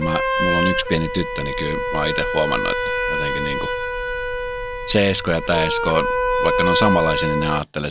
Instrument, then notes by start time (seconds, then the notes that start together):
oboe
0.00 C5
0.85 B4
5.51 A#4
5.93 B4